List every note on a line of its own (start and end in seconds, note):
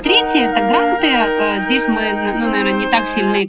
0.00 0.50 D#3
0.00 0.72 D#4
0.00 2.42 A#4
0.00 0.51 F#5
0.51 0.98 A#3
0.51 0.98 F5
0.72 0.97 D4
0.98 1.95 D#3
0.98 3.15 D#4
0.98 2.91 G5
1.96 2.42 D#4
2.42 2.90 C4
2.42 3.39 C5
2.90 3.39 G#3
2.90 3.41 G#5
3.15 3.40 F4